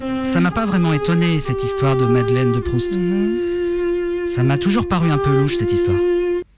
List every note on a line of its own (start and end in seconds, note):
0.00 0.48 C4
0.50 1.44 G#4
1.44 2.61 G4
2.61 5.00 F4
5.00 5.48 G4
5.48 6.42 F4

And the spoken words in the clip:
ça m'a pas vraiment étonné cette histoire de Madeleine de Proust. Mhm. Ça m'a toujours paru un peu louche cette histoire.